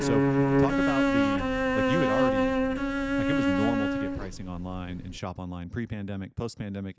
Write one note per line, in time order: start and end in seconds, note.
0.00 0.69 C#3
0.69 1.39 C#4
1.39 2.76 C4
2.76 4.16 C#4